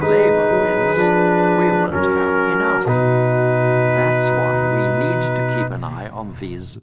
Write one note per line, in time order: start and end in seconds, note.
0.00 0.48 G#3
0.00 0.96 D#4
0.00 1.91 G#4
0.00 1.91 B4
0.50 0.95 F#3
0.95 1.90 F3
0.95 1.90 D4
1.90 2.86 F#3
1.90 2.85 C#4
1.90 5.72 F#4
1.90 2.87 A#4
2.86 5.71 B2
2.86 5.72 D#4
2.86 5.73 B4